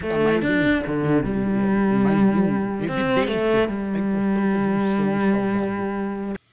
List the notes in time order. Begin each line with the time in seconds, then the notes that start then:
0.02 A3
0.41 D4
0.86 D3
1.24 G3
2.87 C4
3.27 A3
3.68 G3